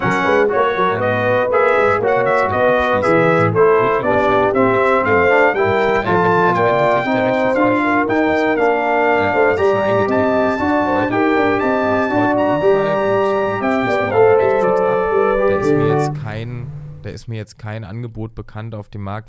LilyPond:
<<
  \new Staff \with { instrumentName = "trumpet" } { \time 4/4 \tempo 4 = 119 fis''4 cis''4 dis''4 e''4 | fis''8 e''8 dis''4 e''4 c''4 | d''4 e''4 f''4 g''4 | a''4 g''2 f''4 |
g''4 f''2 ais''4 | a''2 g''4 a''4~ | a''8 ais''2~ ais''8 g''4 | f''8 e''8 d''2. | }
  \new Staff \with { instrumentName = "horn" } { \time 4/4 ais'8 b'8 cis''8 ais'8 b'2 | cis''4 b'2 a'4 | g'2 c''4 ais'4 | a'4 d''4 c''4. ais'8~ |
ais'2~ ais'8 c''8 d''4 | dis''4 d''8 c''8 ais'4 dis''4 | d''2. e''8 d''8 | c''2 b'4 a'4 | }
  \new Staff \with { instrumentName = "trombone" } { \time 4/4 cis'4 fis'2 gis'4 | fis'2 gis'4 e'4 | d'4 c'4. d'8 e'4 | f'2 dis'4 f'4 |
dis'4 d'2 g'4~ | g'4 fis'4 g'2 | fis'4 g'2. | a'2~ a'8 g'4 fis'8 | }
  \new Staff \with { instrumentName = "tuba" } { \time 4/4 fis8 gis8 ais8 fis8 b4 ais8 gis8 | ais4 b4 e4 a4 | b4 c'4 a4 g4 | f4 ais4 c'4 d'4 |
dis'4 ais4. a8 g4 | c'4 d'4 dis'8 d'8 c'4 | d'4 g2 c'8 b8 | a8 g8 fis4 g4 d4 | }
>>